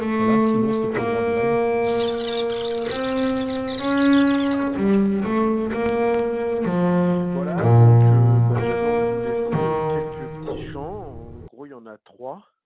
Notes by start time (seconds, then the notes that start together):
0.00 A3
0.97 A#3
2.90 C4
3.79 C#4
4.76 G3
5.24 A3
5.72 A#3
6.65 F3
7.61 A#2
8.58 A#3
9.53 D#3